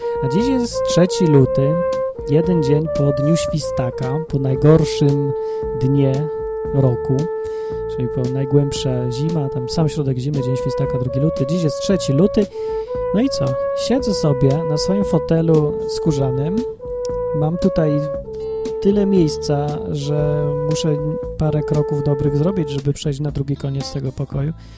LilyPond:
\new Staff \with { instrumentName = "horn" } { \time 4/4 \tempo 4 = 84 ais'4 c''8 ais'8 c''4 ais'4 | d''4 c''8 ais'8 a'2~ | a'1~ | a'2~ a'8 b'4 cis''8~ |
cis''4. a'8 b'8 cis''4 b'8~ | b'4. a'2 b'8~ | b'8 cis''4 a'2~ a'8 | b'2 a'2 | }